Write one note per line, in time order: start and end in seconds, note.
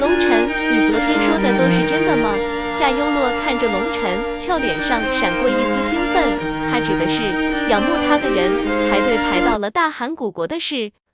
0.00 0.48 D4
0.00 0.48 F4
0.00 5.00 A#4
0.00 0.47 G#5
0.47 0.93 D#4
0.47 0.92 D#4
0.47 0.92 G5
0.92 1.14 A#3
0.92 1.38 D4
0.92 1.37 F5
1.14 1.36 G#3
1.36 1.59 G3
1.36 2.27 D#4
1.36 2.28 G5
1.59 1.81 F3
1.84 2.29 D#3
2.27 4.57 A#3
2.27 4.55 D4
2.27 4.56 F5
4.56 4.77 D#4
4.56 5.93 D#4
4.56 5.46 G5
4.77 5.00 D4
5.00 5.26 C4
5.00 5.91 C5
5.26 5.46 A#3
5.46 5.91 G#3
5.46 6.37 F5
5.91 6.37 A#3
5.91 6.39 D4
5.91 7.74 A#4
6.39 7.29 D#3
6.39 7.75 D#4
6.39 8.65 G5
7.29 7.52 D#4
7.52 7.74 D4
7.74 7.95 C4
7.74 8.21 D4
7.74 8.19 D5
7.95 8.17 B3
8.20 8.43 C4
8.20 9.10 D#4
8.20 8.65 G4
8.44 8.63 A#3
8.63 9.08 G#3
8.63 9.10 C5
8.63 9.55 F5
9.10 9.56 A#3
9.10 9.55 D4
9.10 9.33 A#4
9.33 9.55 F4